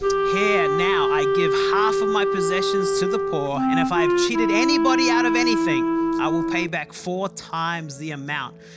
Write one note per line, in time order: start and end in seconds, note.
0.01 3.51 G4
3.52 3.90 C4
3.90 4.30 F4
4.30 6.69 E4